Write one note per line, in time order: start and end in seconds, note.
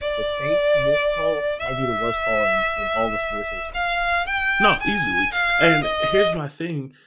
0.01 1.59 D5
1.59 3.71 E5
3.74 4.26 F5
4.26 4.79 G5
4.80 5.32 G#5
5.32 5.81 F5
5.81 6.35 D#5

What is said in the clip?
the Saints missed call might be the worst call in in all of sports history. No, easily. And here's my thing.